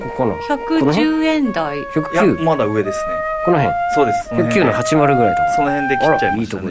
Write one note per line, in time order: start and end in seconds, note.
0.00 1.41 A#4
1.43 2.83 C#5
2.83 3.52 D#5
3.52 4.23 F5
4.25 4.95 D#5
4.95 5.65 F5
5.65 6.36 G5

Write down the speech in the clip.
ここの110円台。109いやまだ上ですね。この辺。そうです109の80ぐらいとか。その辺で切っちゃいましたね。